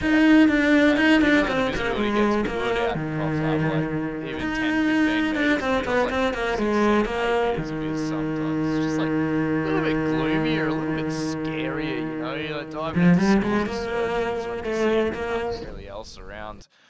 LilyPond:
\new Staff \with { instrumentName = "cello" } { \time 4/4 \tempo 4 = 123 dis'4 d'4 dis'8 d'8 c'8 ais8 | gis4 ais4 dis2~ | dis4 dis'2 d'8 c'8 | b8 c'8 ais8 gis4 ais4 dis8~ |
dis1~ | dis1~ | dis2~ dis8 f8 g8 gis8 | ais2 a4 ais4 | }